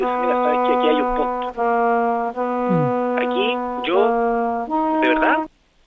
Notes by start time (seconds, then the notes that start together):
0.00 B3
1.54 A#3
2.33 B3
3.90 A#3
4.68 D#4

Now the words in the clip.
dice, mira, sabes que aquí hay un punto. Mm. Aquí yo, de verdad,